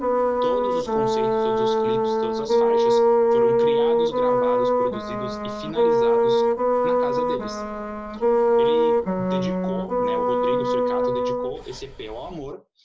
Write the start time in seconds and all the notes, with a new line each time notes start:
0.00 B3
0.86 A3
2.47 A#3
4.10 B3
4.90 G#3
5.74 A#3
6.56 B3
7.38 G#3
8.20 A#3
9.05 F#3
9.87 B3